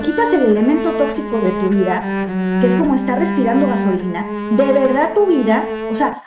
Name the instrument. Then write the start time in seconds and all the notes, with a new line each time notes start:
cello
0.00 D4
0.58 A3
1.15 G#3
1.73 A3
2.01 G3
2.27 F#3
2.85 G3
4.00 G#3
4.98 A3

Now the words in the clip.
quitas el elemento tóxico de tu vida, que es como estar respirando gasolina, de verdad tu vida, o sea,